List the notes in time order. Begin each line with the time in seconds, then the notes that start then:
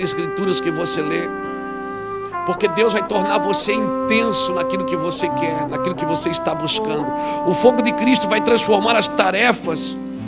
0.00 G4
2.32 F4
2.58 E4
3.12 D4
3.64 C4
5.18 D4
5.70 C4
5.97 D4
6.21 E4
6.72 A3
7.00 D4